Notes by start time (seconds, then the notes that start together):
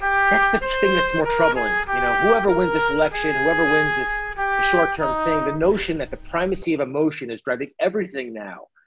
0.00 G4
0.61 C5
1.24 A#4
1.55 G#4
1.86 G4
2.47 A#4
3.11 G#4
4.36 G4
4.97 D#4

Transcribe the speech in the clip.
that's the thing that's more troubling. You know, whoever wins this election, whoever wins this the short-term thing, the notion that the primacy of emotion is driving everything now